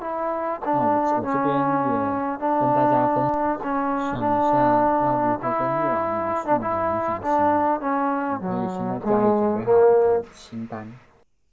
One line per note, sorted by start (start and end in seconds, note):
0.00 0.60 E4
0.64 1.22 D4
1.22 2.39 C#4
2.39 3.59 D4
3.63 4.19 C#4
4.19 5.39 D4
5.42 6.45 E4
6.45 6.60 D4
6.61 7.21 E4
7.22 7.80 D4
7.80 8.40 C#4
8.40 9.00 F#3
9.04 9.63 G#3
9.63 10.23 A#3